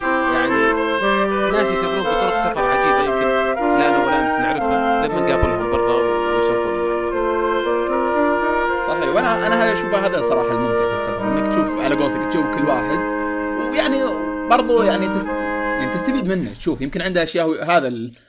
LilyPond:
<<
  \new Staff \with { instrumentName = "flute" } { \time 4/4 \tempo 4 = 118 c''2 d''4 e''4 | f''4 g''4 e''4 f''4 | g''4 f''4 dis''4 d''4~ | d''2 c''4 d''4~ |
d''4 c''2. | d''2 dis''4 c''4~ | c''1~ | c''4 ais'4 c''2 | }
  \new Staff \with { instrumentName = "oboe" } { \time 4/4 g'4 a'8 c''4 b'8 c''4~ | c''4 d''4 c''4 ais'4~ | ais'4 c''4 a'4 ais'4~ | ais'2 c''4. ais'8~ |
ais'2 a'2 | ais'2. gis'4~ | gis'1~ | gis'4 ais'4 gis'2 | }
  \new Staff \with { instrumentName = "clarinet" } { \time 4/4 e'2 g'2 | a'4 g'2 f'4 | dis'4 c'4 f'2~ | f'1~ |
f'1~ | f'2 dis'2~ | dis'1~ | dis'1 | }
  \new Staff \with { instrumentName = "bassoon" } { \time 4/4 c'8 b8 a4 g4 c'4 | b8 a8 b4 c'4 d'4 | dis'4 a4 f4 ais4~ | ais2 a4 ais8 c'8 |
d'8 dis'8 f'4 f2 | ais4. gis8 g4 gis4~ | gis1~ | gis4 g4 gis2 | }
>>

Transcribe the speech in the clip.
يعني ناس يسافرون بطرق سفر عجيبة يمكن لا أنا ولا أنت نعرفها لما نقابلهم برا ويسولفون لنا عنها. صحيح. وأنا أنا أشوف هذا صراحة الممتع في السفر إنك تشوف على قولتك جو كل واحد ويعني برضو يعني تس يعني تستفيد منه. تشوف يمكن عنده أشياء هذا ال...